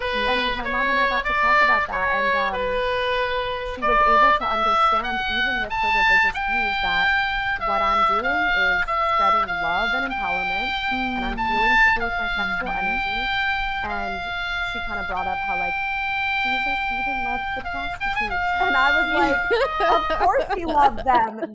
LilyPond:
\new Staff \with { instrumentName = "oboe" } { \time 4/4 \tempo 4 = 95 b'4 cis''4 d''4 cis''4 | b'2 d''4 e''4 | fis''4 a''4 g''2 | e''4 f''4 e''4 f''4 |
g''2 a''4 f''4 | g''2 f''2 | g''1 | f''8 g''16 gis''16 f''2 dis''4 | }